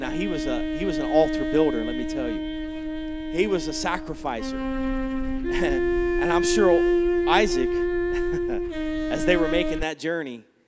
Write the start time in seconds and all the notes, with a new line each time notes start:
0.00 D#4
4.36 C4
5.44 F4
8.70 D#4